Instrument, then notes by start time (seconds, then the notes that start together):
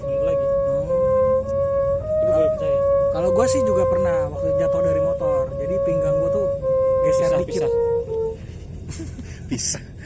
horn
0.00 C#5
0.86 C5
1.42 C#5
2.01 D#5
2.57 C#5
3.14 C5
4.32 C#5
5.19 C5
5.48 C#5
6.60 C5
7.48 A#4
8.07 A4